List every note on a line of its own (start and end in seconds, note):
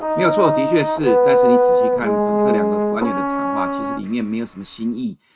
0.00 1.00 D#4
1.01 2.00 B3
2.00 3.00 G#3
3.02 4.02 C#4